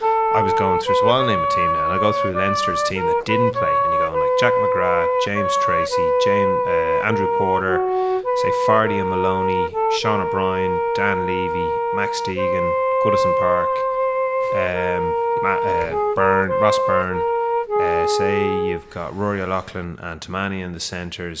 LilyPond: \new Staff \with { instrumentName = "saxophone" } { \time 4/4 \tempo 4 = 102 a'4. b'8 cis''2 | d''4 ais'8 b'8 cis''4 b'4~ | b'4 cis''4 b'2 | ais'4 fis'4 b'4 ais'4~ |
ais'8 a'8 ais'2.~ | ais'4 c''2.~ | c''4 ais'2 gis'8 ais'8 | c''4 ais'4 gis'2 | }